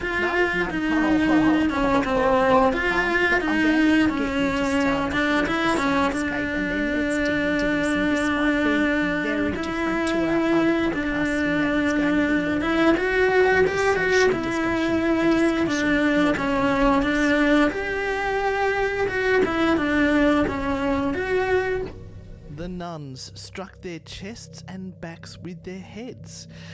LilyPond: \new Staff \with { instrumentName = "cello" } { \time 4/4 \tempo 4 = 88 f'4 dis'4. cis'8 c'4 | f'4 dis'4 cis'4. d'8 | e'8 cis'8 d'2.~ | d'2 e'2 |
d'2~ d'8 e'8 fis'4 | g'8 fis'8 e'2 d'4 | cis'4 d'4 g'2 | fis'8 e'8 d'4 cis'4 fis'4 | }